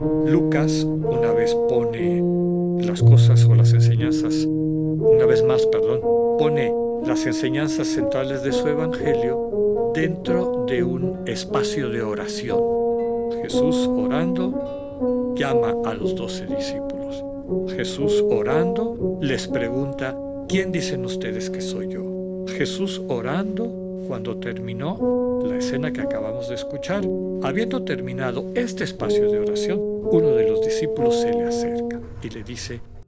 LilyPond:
\new Staff \with { instrumentName = "tuba" } { \time 4/4 \tempo 4 = 60 dis4 ais4 f4 ais,4 | dis4 a4 ais4 dis'4 | cis'8 b8 ais8 gis16 ais16 fis16 b8 f16 fis8 gis8~ | gis8 ais4 b4 cis'8 b8 ais8 |
fis8 cis'4 fis8 gis8 ais8 fis8 cis'8~ | cis'8 fis2.~ fis8~ | fis4 b4 cis'4 fis4~ | fis4 gis4 a4 ais4 | }